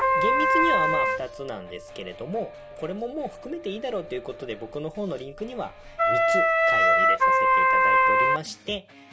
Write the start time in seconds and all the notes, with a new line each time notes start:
0.00 C5
1.20 D5
5.98 E5
7.19 C5